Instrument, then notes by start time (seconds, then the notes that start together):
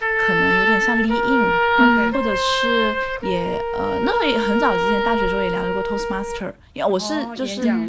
oboe
0.00 A4
1.09 A#4
2.12 C5
3.21 A#4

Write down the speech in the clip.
可能有点像 Lead In，或者是也呃那时候也很早之前大学时候也了解过 Toastmaster，因为我是就是